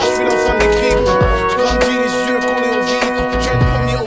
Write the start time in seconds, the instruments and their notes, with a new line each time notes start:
0.00 tuba B3, trombone D#4, horn F#4, trumpet B4
0.27 tuba A#3
0.51 tuba G#3, horn G#4
0.78 horn B4
1.03 tuba F#3, trombone F#4, trumpet C#5
1.30 horn A#4
1.54 tuba B3, horn B4, trumpet D#5
3.52 tuba B2